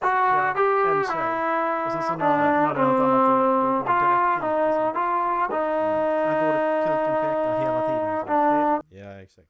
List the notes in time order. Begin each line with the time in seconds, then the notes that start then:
0.02 F#4
0.55 G4
1.08 E4
2.19 D4
2.75 C4
3.87 F4
4.41 D#4
4.94 F4
5.51 D#4
8.27 D4